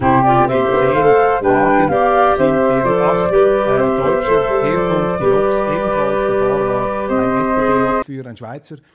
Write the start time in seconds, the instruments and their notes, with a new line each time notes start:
0.00 tuba C3, clarinet E4, flute G4 C5
0.23 clarinet F4, flute D5
0.44 tuba C4, clarinet G4, flute C5 E5
0.73 tuba B3
0.93 tuba A3, clarinet A4, flute F5
1.40 tuba G3, clarinet D4, flute B4 G5
1.88 tuba B3, clarinet G4, flute D5 F5
2.37 tuba C4, flute C5 E5
2.83 tuba F3, clarinet A4, flute D5
3.29 tuba G3, clarinet G4, flute B4
3.76 tuba C4, flute C5 E5
4.03 tuba B3
4.24 tuba A3, clarinet A4
4.48 tuba G3
4.72 tuba F3, flute D5
5.19 tuba G3, clarinet G4, flute B4
7.08 tuba C4, flute C5 D#5
7.55 clarinet G#4